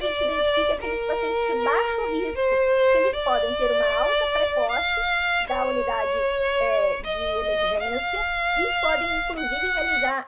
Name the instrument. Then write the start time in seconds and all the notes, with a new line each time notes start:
violin
0.00 D5
0.80 A#4
2.35 C5
3.13 D5
4.69 F5
5.47 C#5
7.04 D#5
7.80 F5
9.36 F#5